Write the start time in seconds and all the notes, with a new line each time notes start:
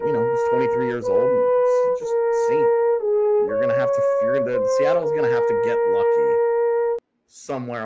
0.00 A#4
1.02 B4
2.00 A#4
3.00 G#4
3.47 C#5
4.51 C5
5.02 A#4